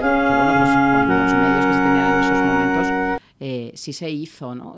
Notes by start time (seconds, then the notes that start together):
0.00 C#4 G#4 F5
0.54 C#3
1.06 F#3 A#4 F#5